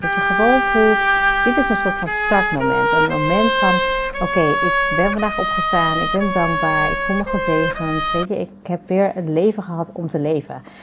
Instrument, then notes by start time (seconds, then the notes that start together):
oboe
0.01 G4
2.05 G#4
2.59 A#4
3.09 C5
4.13 C#5
5.17 D#5
6.19 C#5
7.26 C5
7.74 D#5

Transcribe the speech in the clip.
Dat je gewoon voelt, dit is een soort van startmoment. Een moment van, oké, ik ben vandaag opgestaan, ik ben dankbaar, ik voel me gezegend. Weet je, ik heb weer het leven gehad om te leven.